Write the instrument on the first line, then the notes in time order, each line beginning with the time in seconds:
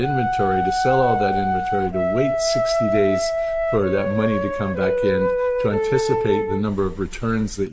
flute
0.00 F#5
1.91 E5
3.79 C#5
4.74 B4
5.69 A4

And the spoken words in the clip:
inventory, to sell all that inventory, to wait 60 days for that money to come back in, to anticipate the number of returns that